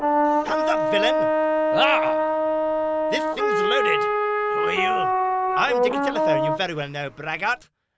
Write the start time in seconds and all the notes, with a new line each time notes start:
0.00 D4
0.48 D#4
3.38 G#4
4.76 F#4
5.67 B3
5.91 C#4
6.14 D#4